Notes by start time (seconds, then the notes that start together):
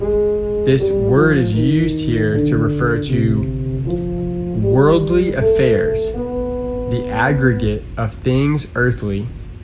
0.00 G#3
0.79 G3
1.16 F3
1.53 D#3
2.33 D3
3.08 C3
3.86 F3
4.62 G3
5.39 A3
6.14 B3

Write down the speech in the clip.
this word is used here to refer to worldly affairs, the aggregate of things earthly,